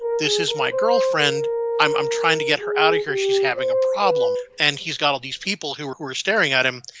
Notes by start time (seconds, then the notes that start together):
0.00 A#4
0.23 G#4
0.47 A#4
0.70 C5
1.17 A#4
2.58 G#4
3.06 G4
3.54 C5
4.01 B4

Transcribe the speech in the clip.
this is my girlfriend I'm, I'm trying to get her out of here. She's having a problem. And he's got all these people who are, who are staring at him